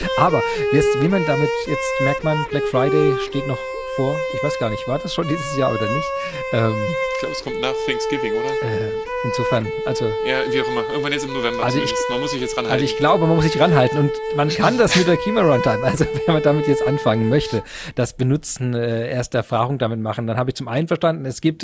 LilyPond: \new Staff \with { instrumentName = "violin" } { \time 4/4 \tempo 4 = 109 c''8 ais'8 gis'4 ais'4 c''4 | ais'8 gis'8 g'4 c''2~ | c''4. cis''2 c''8~ | c''4. a'2~ a'8~ |
a'8 b'4 a'2~ a'8~ | a'8 b'2 a'4.~ | a'2. b'4~ | b'4 a'2. | }